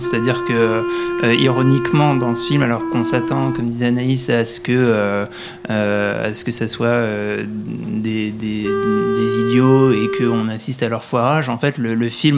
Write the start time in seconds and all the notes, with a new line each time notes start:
0.00 F4
2.74 E4
3.64 F4
8.62 G4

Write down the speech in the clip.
C'est-à-dire que, euh, ironiquement, dans ce film, alors qu'on s'attend, comme disait Anaïs, à ce que, à ce que ça soit des, des, des idiots et qu'on assiste à leur foirage, en fait, le, le film